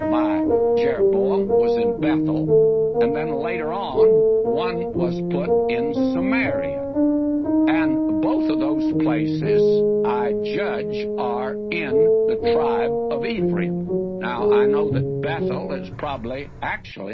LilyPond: \new Staff \with { instrumentName = "tuba" } { \time 4/4 \tempo 4 = 121 dis'4 ais4 g4 ais4 | dis4 a4 ais2 | a4 ais4 f4 ais4 | c'4 cis'4 d'4 dis'4~ |
dis'2 dis4 gis4~ | gis1 | a4 ais2 f4 | fis4 gis4 cis4 fis4 | }